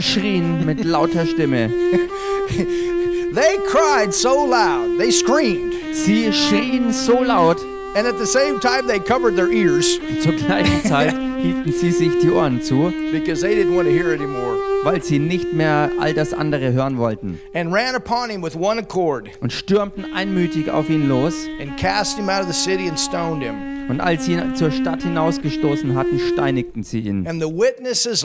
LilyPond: \new Staff \with { instrumentName = "viola" } { \time 4/4 \tempo 4 = 72 c'4 e'4 f'8 g'8 f'4 | g'4 f'2 dis'8 d'8 | c'4 g'2 f'4 | dis'8 d'8 c'4 f'4 dis'4 |
f'4 g'4 f'2 | g'1 | dis'2 cis'2~ | cis'4 c'4 cis'8 dis'8 f'4 | }